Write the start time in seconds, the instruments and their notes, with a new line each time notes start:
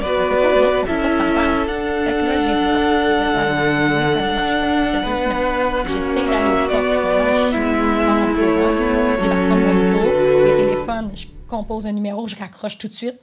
0.00 cello B3, viola F#4, violin B4 D5
0.86 cello C#4, viola E4, violin A4 E5
1.67 cello D4, viola D4, violin F#5
3.35 cello D3
4.19 cello D4
5.02 cello B3, violin B4
5.86 cello A#3, viola C#4, violin F#4
6.27 violin E5
6.68 viola B3, cello B3, violin D5
7.51 cello G#3, violin E4 E5
8.35 viola A3, cello A3, violin C#5
8.78 viola B3
9.18 cello F#3, viola C#4, violin A4
10.01 cello D3, viola F#4, violin B4